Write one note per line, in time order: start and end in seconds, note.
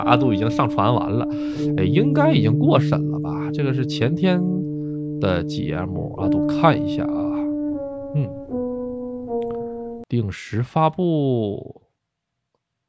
0.00 1.54 D4
1.55 6.17 D3
6.20 7.72 D4
7.72 8.49 C#4
8.50 9.27 B3
9.27 10.04 A#3